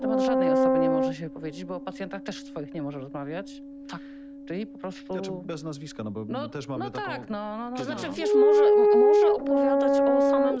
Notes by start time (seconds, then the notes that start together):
0.00 C4
1.16 C#4
8.20 G#4
9.39 C#4